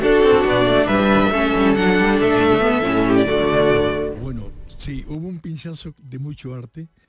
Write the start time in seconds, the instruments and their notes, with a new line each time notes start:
0.00 cello D4, viola D4, violin F#4 A4
0.22 cello C4
0.45 cello B3, violin D5
0.65 cello A3
0.86 cello G3, violin B4 E5
1.29 cello A3, viola C#4, violin A4
1.56 cello G3
1.74 cello F#3, viola D4, violin F#5
1.98 cello G3
2.20 cello A3, violin E5
2.60 viola B3
2.82 cello A2, viola C#4
3.06 violin G4
3.16 violin D5
3.26 cello D3, viola A3, violin F#4